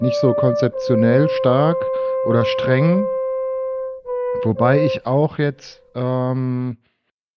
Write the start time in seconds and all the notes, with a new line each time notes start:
0.00 D5
0.72 C5
4.05 B4
4.55 C5